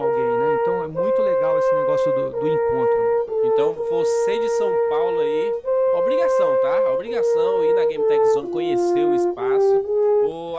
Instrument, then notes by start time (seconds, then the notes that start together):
horn
0.00 A#4
0.95 C5
2.33 A#4
3.28 A4
3.76 A#4
5.63 C5
7.05 A#4
7.94 A4
8.42 F4
9.37 G4
9.83 G#4